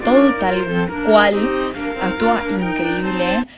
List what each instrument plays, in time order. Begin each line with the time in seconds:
0.00 cello A#3, clarinet D4, violin F4, oboe D5
0.26 violin A#4
0.35 clarinet D#4
0.47 cello F4, clarinet F4, oboe C5
0.66 cello F3, clarinet C4, violin A4
0.88 cello A#3, clarinet D4, oboe A#4, violin A#4
1.31 cello C4, clarinet D#4, violin G4, oboe D#5
1.73 cello A#3, clarinet D4, violin A#4, oboe F5
1.94 cello C4, clarinet D#4
2.17 cello D4, clarinet F4
2.37 cello A#3, clarinet D4
2.59 clarinet D#4, cello D#4, oboe G5
2.82 cello D4
3.02 cello C4, violin C5, oboe A5